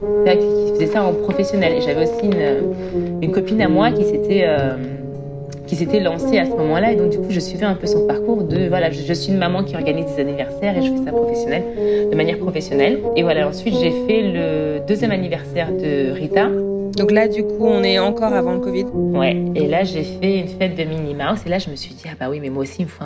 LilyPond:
\new Staff \with { instrumentName = "tuba" } { \time 4/4 \tempo 4 = 92 gis2 cis'8 b8 ais8 gis8 | fis8 f8 fis8 dis8 gis4 cis4~ | cis4 cis'8 c'8 ais8 gis8 fis4 | gis4 cis2 cis'4~ |
cis'8 c'8 ais4 gis4 fis8 gis8 | ais8 fis8 b4 cis'4 cis4 | fis4 g4 gis4 ais4 | b4 f4 fis2 | }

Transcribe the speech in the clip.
qui, faisaient ça en professionnel. Et j'avais aussi une, copine à moi qui s'était. Euh, qui s'était lancé à ce moment-là. Et donc, du coup, je suivais un peu son parcours de, voilà, je, suis une maman qui organise des anniversaires et je fais ça professionnel, de manière professionnelle. Et voilà, ensuite, j'ai fait le deuxième anniversaire de Rita. Donc là, du coup, on est encore avant le Covid? Ouais, et là, j'ai fait une fête de Minnie Mouse. Et là, je me suis dit, ah bah oui, mais moi aussi, il me faut